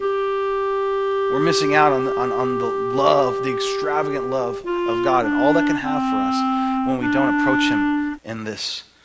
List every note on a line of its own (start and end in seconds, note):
0.00 4.64 G4
4.64 5.21 F4
5.21 5.79 D4
5.81 6.98 C4
6.99 8.16 D4